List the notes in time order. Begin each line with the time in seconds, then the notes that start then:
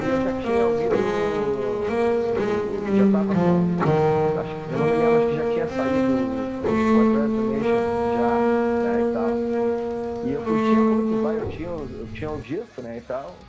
0.00 C4
0.44 A#3
0.94 G#3
1.88 A#3
2.38 G#3
2.85 G3
3.33 F3
3.84 D#3
4.75 A#3
5.69 C4
6.67 A3
7.61 A#3
10.45 A3